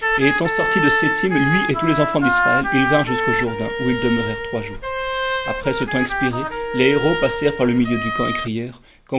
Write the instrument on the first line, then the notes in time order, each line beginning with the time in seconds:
oboe
0.01 A4
0.20 G#4
0.43 A4
1.29 G#4
1.73 E4
2.21 F4
2.63 G4
3.06 A4
3.46 A#4
4.82 C5
5.63 A#4
5.86 G#4
6.08 G4
6.31 D#4
6.50 A#4
7.84 D#5